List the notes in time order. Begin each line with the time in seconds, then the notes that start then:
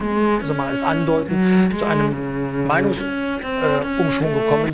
0.00 G#3
0.40 C#4
1.28 F#3
1.71 G#3
2.12 C#3
2.99 C#4
3.42 C4
3.82 C#4
4.23 A3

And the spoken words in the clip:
sag mal, es andeuten, zu einem Meinungs äh, Umschwung gekommen